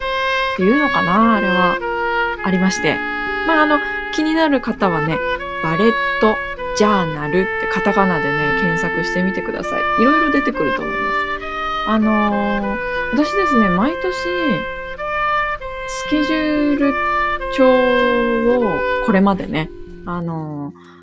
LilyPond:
\new Staff \with { instrumentName = "oboe" } { \time 4/4 \tempo 4 = 100 c''4 cis''4 c''4 ais'4 | gis'1 | a'8 b'8 cis''2 b'4 | a'1 |
d''4. c''8 d''4 dis''4 | d''8 c''8 b'4 d''4 c''4~ | c''4 d''4 c''2 | d''4 c''2 b'4 | }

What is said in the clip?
ていうのかなあれはありまして。まああの気になる方はねバレットジャーナルってカタカナでね検索してみてください。いろいろ出てくると思います。あのー私ですね毎年スケジュール帳をこれまでねあのー